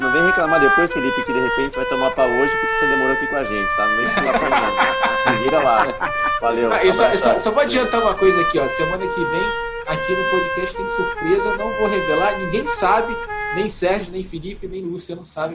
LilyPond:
\new Staff \with { instrumentName = "oboe" } { \time 4/4 \tempo 4 = 140 fis'4 g'4 b'4 ais'4 | b'4 a'2. | d''2 c''2~ | c''2 d''4 ais'4~ |
ais'2 dis''4 d''4 | c''4 ais'2 c''4~ | c''4 ais'4 gis'8 ais'8 c''4~ | c''4. ais'16 gis'16 ais'4 gis'4 | }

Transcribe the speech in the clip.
Não vem reclamar depois, Felipe, que de repente vai tomar para hoje porque você demorou aqui com a gente, tá? Não vem reclamar não. Vira lá. Valeu. Ah, eu só, só, só vou adiantar uma coisa aqui, ó. Semana que vem, aqui no podcast tem surpresa. Não vou revelar, ninguém sabe. Nem Sérgio, nem Felipe, nem Lúcia não sabe.